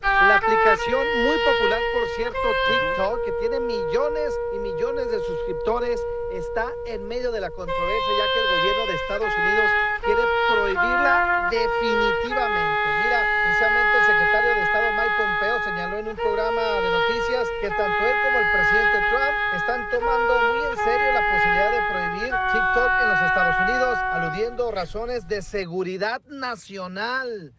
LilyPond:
\new Staff \with { instrumentName = "oboe" } { \time 4/4 \tempo 4 = 78 g'8 a'8 ais'2 c''4 | ais'1~ | ais'2 c''2 | gis'4 ais'4 f'4 ais'4 |
gis'1~ | gis'4 ais'2 gis'4~ | gis'2 ais'4 gis'4~ | gis'4 fis'2. | }